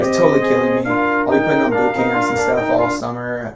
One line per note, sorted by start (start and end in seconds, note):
0.00 0.84 C4
0.00 0.41 G4
0.00 0.86 C5
0.00 0.84 D#5
0.41 0.84 G#4
0.84 1.27 D4
0.84 1.28 F4
0.84 3.00 A#4
0.84 1.26 F5
1.28 1.71 D#4
1.28 1.69 D#4
1.28 1.71 G5
1.69 1.91 A#3
1.69 1.94 D4
1.69 2.56 F5
1.95 2.13 C4
1.95 2.13 D#4
2.13 2.34 D4
2.13 2.35 F4
2.35 2.56 A#3
2.35 2.57 D4
2.56 2.79 D#4
2.56 2.78 D#4
2.56 2.78 G5
2.78 3.01 D4
2.78 2.99 F4
2.78 3.01 F5